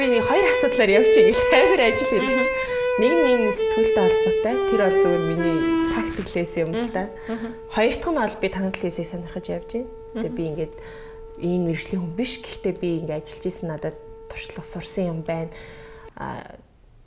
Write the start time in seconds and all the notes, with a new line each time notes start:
0.00 B4
0.90 A4
1.31 B4
1.81 C5
2.67 B4
3.56 A4
4.49 G4
5.37 E4
6.24 A4